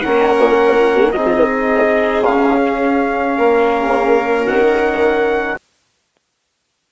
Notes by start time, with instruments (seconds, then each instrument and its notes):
0.00 bassoon A#3, trombone C#4, viola A#4, trumpet F#5
1.12 bassoon C4, trombone D#4, viola G#4, trumpet D#5
2.25 trombone C#4, bassoon C#4, trumpet F5
3.37 bassoon A#3, viola A#4
4.45 bassoon D#3, trumpet F#5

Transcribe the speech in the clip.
you have a, a little bit of, of soft, slow music on.